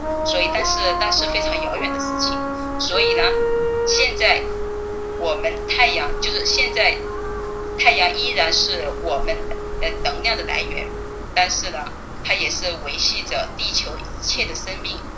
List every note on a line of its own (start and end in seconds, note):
0.00 0.58 D#4
0.60 1.17 F4
1.17 1.75 D#4
1.78 2.92 C#4
2.92 4.07 A#4
4.07 11.28 G#4